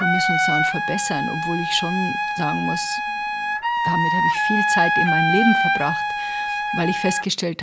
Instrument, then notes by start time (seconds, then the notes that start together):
trumpet
0.00 F#5
0.72 G#5
3.62 A#5
4.34 G#5
5.06 G5
5.78 G#5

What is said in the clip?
und müssen uns dauernd verbessern, obwohl ich schon sagen muss, damit habe ich viel Zeit in meinem Leben verbracht. weil ich festgestellt